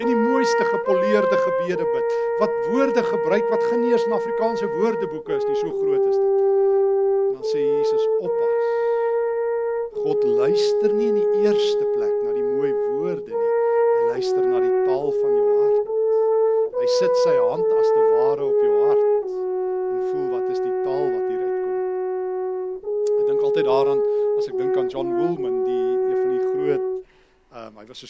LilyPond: \new Staff \with { instrumentName = "horn" } { \time 4/4 \tempo 4 = 71 ais'4 c''4 ais'2~ | ais'2~ ais'16 gis'8 g'4~ g'16~ | g'8. a'4 ais'2 gis'16~ | gis'2.~ gis'8. ais'16~ |
ais'8. fis'4 gis'4 a'4 b'16~ | b'8. a'4 gis'4 fis'4~ fis'16~ | fis'2. gis'4~ | gis'4 fis'8 f'8 fis'2 | }